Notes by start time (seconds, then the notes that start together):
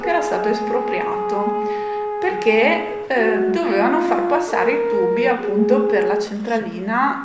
0.00 G#4
3.16 F#4
3.60 F4
4.48 A#4
5.39 G#4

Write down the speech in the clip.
che era stato espropriato. Perché eh, dovevano far passare i tubi appunto per la centralina